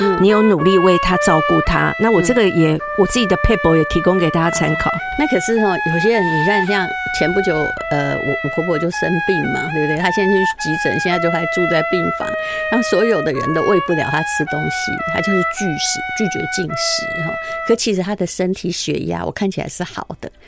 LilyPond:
\new Staff \with { instrumentName = "trumpet" } { \time 4/4 \tempo 4 = 108 a'8 b'8 cis''4 d''4 e''4~ | e''4 d''2. | e''4 fis''4 gis''4 a''4 | fis''2 e''2 |
gis''4 fis''8 gis''8 a''4 gis''4 | e''2 dis''2 | cis''4 gis''4 fis''4 e''4 | fis''2 e''2 | }